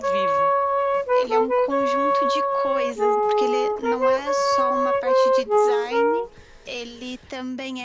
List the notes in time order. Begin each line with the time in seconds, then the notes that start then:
0.00 C#5
1.05 B4
1.28 A4
1.47 B4
1.68 C#5
2.95 G#4
3.81 A#4
3.98 C5
4.24 C#5
5.03 C5
5.45 G#4
5.89 A#4